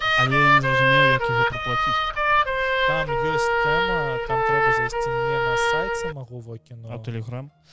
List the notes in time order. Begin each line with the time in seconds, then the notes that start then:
0.00 D#5
0.30 D5
0.62 C5
1.19 A#4
1.51 D#5
2.15 D5
2.45 C5
3.07 A#4
4.28 A4
4.91 A#4